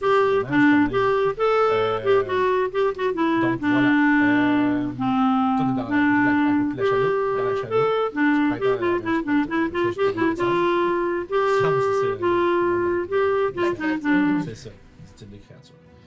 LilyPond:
\new Staff \with { instrumentName = "clarinet" } { \time 4/4 \tempo 4 = 133 g'4 d'4 g'4 a'4~ | a'8 g'8 fis'4 g'8 fis'8 e'4 | d'2. c'4~ | c'4 d'2 g'4~ |
g'4 a'4 d'4 g'8 f'8 | e'8 d'8 e'8 f'8 g'8 e'8 f'4~ | f'4 g'2 f'4~ | f'4 g'4 f'8 dis'8 d'4 | }